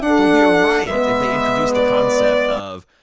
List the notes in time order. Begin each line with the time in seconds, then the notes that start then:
0.00 D4 F#5
0.06 A4
0.86 G#3 B3 B4 E5
1.74 D5